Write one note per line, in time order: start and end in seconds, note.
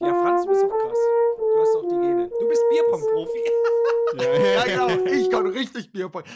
0.01 0.46 F4
0.46 0.69 G4
0.70 0.91 A4
0.91 1.37 A#4
1.38 1.82 A4
1.82 2.28 F4
2.31 3.00 A#4
3.00 3.23 A4
3.25 4.16 A#4
4.16 4.62 B4
4.62 5.54 F#4